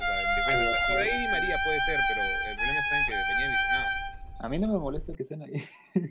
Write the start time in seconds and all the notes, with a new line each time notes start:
0.00 F5
1.05 G5
2.57 G#5
3.10 G5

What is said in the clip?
O sea, en defensa. Ay, Por ahí Di María puede ser, pero el problema está en que venía lesionado. A mí no me molesta que estén ahí.